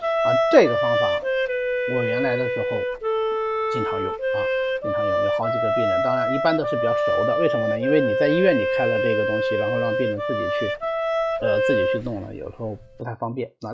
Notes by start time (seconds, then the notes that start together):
0.00 E5
0.61 D5
1.22 C5
1.47 B4
3.00 A4
4.19 C5
4.81 D5
5.41 E5
6.61 D5
7.79 C5
10.16 D5
10.80 E5
11.40 C5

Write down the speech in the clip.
啊。这个方法我原来的时候经常用啊，经常用，有好几个病人，当然一般都是比较熟的。为什么呢？因为你在医院里开了这个东西，然后让病人自己去呃自己去弄了，有时候不太方便啊。